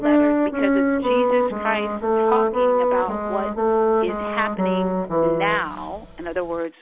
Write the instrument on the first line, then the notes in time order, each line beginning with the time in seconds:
bassoon
0.00 D4
0.51 C#4
1.01 B3
1.49 G#3
2.00 A3
2.51 B3
3.07 G#3
3.55 A3
4.06 G#3
4.56 F#3
5.08 E3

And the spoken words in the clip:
letters because it's Jesus Christ talking about what is happening now. In other words,